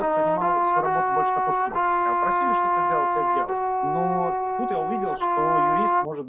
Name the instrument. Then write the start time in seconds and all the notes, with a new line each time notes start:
trombone
0.00 D#4
0.40 F4
0.84 F#4
1.74 F4
3.47 F#4
5.20 F4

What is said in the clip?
воспринимал свою работу больше как услугу. То есть меня попросили что-то сделать, я сделал. Но тут я увидел, что юрист может